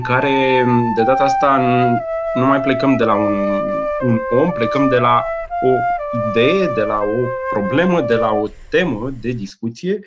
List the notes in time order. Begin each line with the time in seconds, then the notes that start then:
0.00 A5
0.97 G5
1.50 F5
1.99 E5
2.99 D5
3.99 C5
4.47 D5
4.96 E5
5.49 F5
5.98 D5
6.99 C5
7.97 D5